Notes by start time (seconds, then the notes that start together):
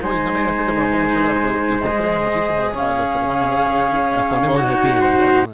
0.00 G#3 D#4 C5 G#5
1.81 G#4 D#5
2.73 C#4 C#5 F5
4.54 D#4 F#4 F#5
5.00 C5